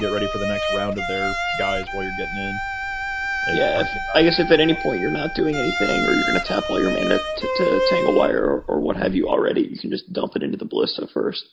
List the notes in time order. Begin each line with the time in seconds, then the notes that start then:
0.00 D#5
0.97 F5
1.85 G5
5.52 F5
6.45 D#5
7.41 C5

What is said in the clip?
get ready for the next round of their guys while you're getting in. Like, yeah, if, I guess if at any point you're not doing anything or you're going to tap all your mana to, to Tangle Wire or, or what have you already, you can just dump it into the Ballista first.